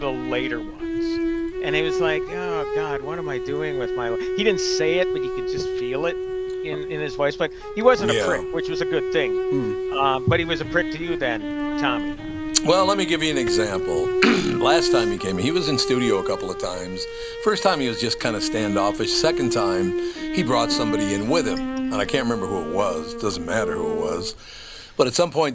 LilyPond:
\new Staff \with { instrumentName = "viola" } { \time 4/4 \tempo 4 = 79 dis'4 e'4 fis'4 gis'4 | fis'1~ | fis'2 gis'4 fis'4~ | fis'4.~ fis'16 e'16 dis'8 f'16 dis'16 d'4 |
dis'4. f'8 fis'4 f'4 | g'2 ais'2 | dis'4 f'4. dis'8 d'4 | c'4 ais2 a4 | }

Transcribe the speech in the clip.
the later ones. And he was like, "Oh God, what am I doing with my life?" He didn't say it, but you could just feel it in, in his voice. But he wasn't Yeah. a prick, which was a good thing. Hmm. Um, but he was a prick to you then, Tommy. Well, let me give you an example. Last time he came, he was in studio a couple of times. First time he was just kind of standoffish. Second time, he brought somebody in with him, and I can't remember who it was. Doesn't matter who it was. But at some point